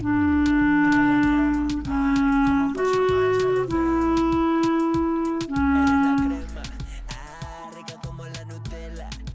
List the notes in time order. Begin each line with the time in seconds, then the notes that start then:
0.00 D4
1.85 C#4
2.74 F#4
3.67 E4
5.47 C#4